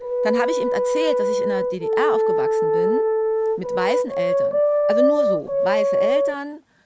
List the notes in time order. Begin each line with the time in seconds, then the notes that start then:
0.00 B4
1.79 A4
3.62 B4
4.07 C#5
4.50 D5
5.45 C#5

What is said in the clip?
dann habe ich ihm erzählt, dass ich in der DDR aufgewachsen bin mit weißen Eltern. Also nur so, weiße Eltern,